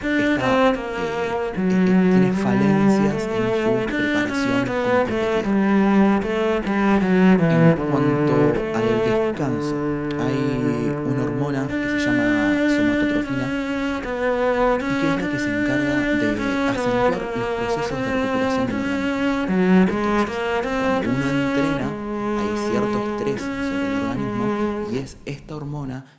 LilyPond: \new Staff \with { instrumentName = "cello" } { \time 4/4 \tempo 4 = 77 d'8 c'8 ais4 fis4 g4 | a4 d'8 cis'8 b8 a8 g4 | a8 g8 fis8 e8 d4 a4 | d2. d'4~ |
d'4 cis'4 b4 cis'8 d'8~ | d'4 cis'8 b8 ais4 c'4 | cis'4 fis8 gis8 ais8 c'8 cis'4 | gis2 cis'4 gis4 | }